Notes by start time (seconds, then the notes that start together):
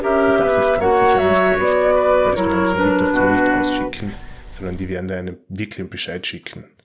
0.00 C#4 G4 A#4 E5
0.39 B3 B4
0.79 A#3 F#4 C#5 F#5
1.17 F#3 E5
1.58 B3 D5
1.94 B4
2.35 F#3 E4 A#4 C#5
2.74 D4 B4
3.10 B2 F#4